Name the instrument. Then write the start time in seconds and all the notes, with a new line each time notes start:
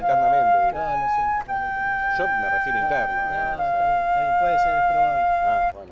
flute
0.00 F5
0.72 G#5
1.47 G5
3.57 F5